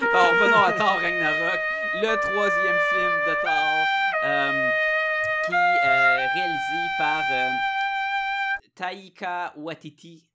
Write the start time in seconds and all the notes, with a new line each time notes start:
0.01 A#4
0.67 D#5
2.07 D5
3.45 G5
4.12 D#5
5.51 F5
6.17 G5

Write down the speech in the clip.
Alors, revenons à Thor Ragnarok, le troisième film de Thor, euh, qui est réalisé par euh, Taika Waititi.